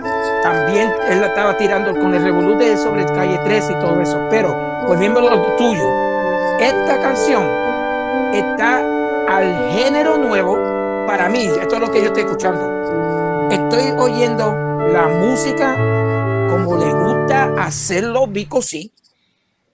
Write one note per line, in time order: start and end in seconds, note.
0.00 1.92 C#4
0.00 1.90 E4
0.00 4.78 A4
0.00 0.49 A5
0.49 0.73 G5
0.74 0.97 A5
0.98 1.93 G5
1.92 2.87 D4
1.92 11.46 D4
1.92 5.25 F#5
2.87 3.83 D3
3.86 4.31 D4
4.31 4.79 C#4
4.79 5.26 B3
4.79 5.76 B4
5.25 5.74 A3
5.25 5.73 G5
5.73 6.21 G3
5.73 6.69 C5
5.73 6.68 A5
6.21 6.68 F#3
6.68 7.15 G3
6.68 8.59 B4
6.68 8.58 G5
7.15 7.62 A3
7.64 8.11 B3
8.11 8.58 C4
8.58 9.05 D4
8.58 9.55 A4
8.58 10.50 F#5
9.05 9.53 C#4
9.56 10.02 B3
9.56 11.45 B4
10.02 10.49 A3
10.49 11.43 G3
10.49 12.40 E5
11.43 11.91 A3
11.43 12.39 C#4
11.43 15.26 A4
11.92 12.40 G3
12.39 12.87 F#3
12.39 15.73 D4
12.39 14.78 F#5
12.88 13.34 E3
13.34 14.77 D3
14.78 15.74 A3
14.78 16.68 E5
15.28 15.75 E4
15.74 16.70 A2
15.74 16.69 C#4
15.74 16.22 A4
16.22 16.68 G4
16.68 17.66 D3
16.68 17.64 A3
16.68 17.63 F#4
16.68 17.65 D5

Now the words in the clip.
también él la estaba tirando con el revolú de sobre calle 13 y todo eso. Pero volviendo a lo tuyo, esta canción está al género nuevo para mí. Esto es lo que yo estoy escuchando. Estoy oyendo la música como le gusta hacerlo Vico sí.